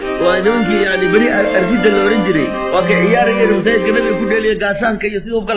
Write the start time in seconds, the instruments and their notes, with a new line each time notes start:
0.00 cello C4, viola D#4, violin G4 D#5
0.19 viola G#4, violin C5
0.41 cello D4, viola G4, violin A#4 F5
0.64 viola F4, violin G#4
0.87 viola D#4, cello D#4, violin G4 G5
1.31 cello A3, violin C5 F5
1.75 cello B3, viola D4, violin D5
2.31 cello C4, viola D#4, violin D#5
2.52 viola G4, violin C5
2.75 cello F3, viola G#4, violin D5
3.19 cello G3, viola G4, violin B4
3.41 viola F4
3.62 cello C4, viola D#4, violin G4 C5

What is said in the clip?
waa nimankii yani beri arfidda la ohan jiray waa kay ciyaarayeen masaajidka nabiga ku dheeliya gaashaanka iyo sida hubka